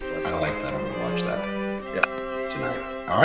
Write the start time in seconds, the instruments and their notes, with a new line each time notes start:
0.00 cello C4, viola D#4, violin G4 C5
0.24 cello A#3
0.44 cello G#3, violin C5
0.70 cello G3
0.88 viola G#4, violin D5
0.94 cello F3
1.34 cello G3, viola G4, violin B4
1.80 cello C4, violin C5 E5